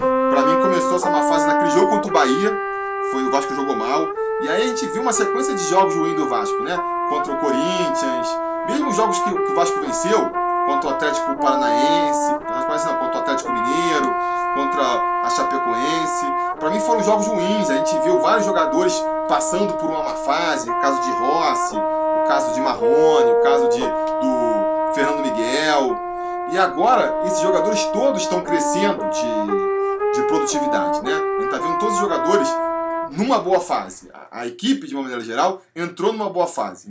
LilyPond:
\new Staff \with { instrumentName = "trombone" } { \time 4/4 \tempo 4 = 58 c'4 d'4 g'2 | a'4 g'4. f'8 e'4~ | e'8 f'8 g'8 e'8 f'8 e'8 d'4 | e'4 f'2. |
dis'1 | f'4 dis'4 ais4 dis'4~ | dis'4 f'4 dis'4. d'8 | dis'8 g'8 gis'8 d'8 g'8 f'8 e'4 | }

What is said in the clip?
Para mim, começou essa má fase naquele jogo contra o Bahia. Foi o Vasco jogou mal. E aí a gente viu uma sequência de jogos ruins do Vasco, né? Contra o Corinthians. Mesmo os jogos que, que o Vasco venceu, contra o Atlético Paranaense, não, contra o Atlético Mineiro, contra a Chapecoense. Para mim foram jogos ruins. A gente viu vários jogadores passando por uma má fase, caso de Rossi, o caso de Marrone, o caso de, do Fernando Miguel. E agora esses jogadores todos estão crescendo de, de produtividade, né? A gente está vendo todos os jogadores numa boa fase. A, a, equipe, de uma maneira geral, entrou numa boa fase.